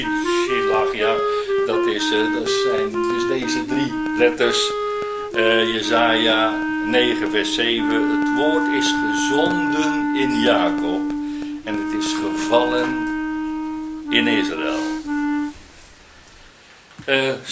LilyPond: \new Staff \with { instrumentName = "clarinet" } { \time 4/4 \tempo 4 = 124 dis'8 f'8 g'4 gis'4 g'8 f'8 | dis'4 g'4 f'4 dis'8 d'8 | dis'4 gis'2 f'4 | dis'1 |
d'1~ | d'1 | dis'1~ | dis'4 d'4 dis'4 d'4 | }